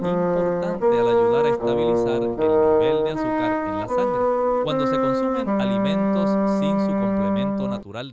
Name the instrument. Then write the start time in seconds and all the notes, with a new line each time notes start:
bassoon
0.00 F3
0.80 A#3
1.58 A#2
2.36 D#3
3.13 D#4
3.87 B3
4.68 C4
5.45 G3